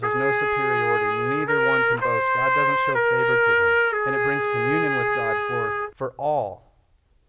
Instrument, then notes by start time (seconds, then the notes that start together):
trumpet
0.02 G#4
1.47 A#4
2.01 C5
2.94 A#4
3.93 G#4